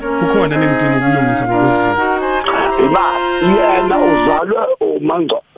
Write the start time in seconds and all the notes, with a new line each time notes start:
0.00 A#3 C#4 A#4 C#5
0.48 C4 D#4 G#4 D#5
0.98 C#4 F5
1.23 D#4
1.46 D4 F4 A#4
1.95 D#4 F#4 F#5
2.20 C5 G#5
2.42 E4 G4 C#5 A#5
2.71 C5
2.93 F4
3.40 E4 A5
3.91 D4 D5 A#5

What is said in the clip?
Kukhona engidinga ukulungisa ngokwesizulu. Imali. Yena uzalwe umangcobo.